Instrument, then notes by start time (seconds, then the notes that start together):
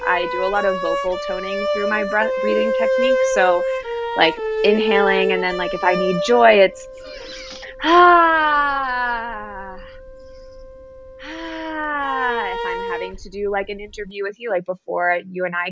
violin
0.00 B4
0.54 C#5
1.12 D5
2.19 C5
3.82 A#4
4.36 A4
5.48 D5
6.57 C5
12.01 A#4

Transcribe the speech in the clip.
I do a lot of vocal toning through my breath breathing technique. So like inhaling and then like if I need joy, it's ah ah. If I'm having to do like an interview with you, like before you and I